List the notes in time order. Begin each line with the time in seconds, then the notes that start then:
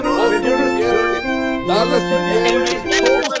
0.00 D4 F4 A#4 A#5
0.41 C4 A4 A5
0.80 A#3 D5 G5
1.22 C4 E4 C5
1.63 F3 F4 A5
2.42 F4
2.83 E4 G4 G5
3.03 A#4